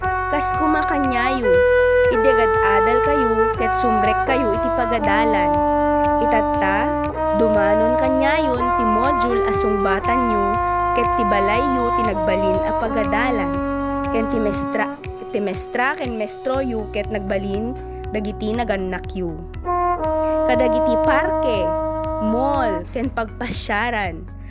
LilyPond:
\new Staff \with { instrumentName = "trombone" } { \time 4/4 \tempo 4 = 84 fis'2 b'4 a'4~ | a'4 fis'4 e'4 d'4~ | d'2 dis'2 | f'4 g'4 f'2~ |
f'4 dis'4 cis'2~ | cis'4 fis'2.~ | fis'2.~ fis'8 f'8 | dis'1 | }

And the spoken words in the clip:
Kas kumakanyayo, idegad adal kayo ket sumrek kayo iti pagadalan. Itatta, dumanon kanyayon ti module asungbatan nyo ket ti balayyo tinagbalin a pagadalan. Ken ti mestra ti mestra ken mestroyo ket nagbalin dagiti nagannakyo kadagiti parke mall ken pagpasyaran